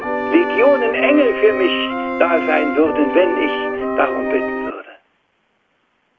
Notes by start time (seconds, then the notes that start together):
0.00 B3 D4 G4 D5
0.96 C4 D#5
1.89 F4 F5
2.83 B3 D4 G4 D5
3.79 C4 D#5
4.24 D#4